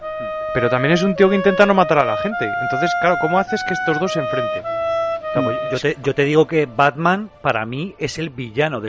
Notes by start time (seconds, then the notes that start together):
0.00 D#5
1.15 C#5
1.73 D#5
2.30 F5
3.46 F#5
4.03 D#5
4.62 E5
5.20 D#5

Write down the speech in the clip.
Hmm. Pero también es un tío que intenta no matar a la gente. Entonces, claro, ¿cómo haces que estos dos se enfrenten? Claro, pues yo, te, yo te digo que Batman para mí es el villano de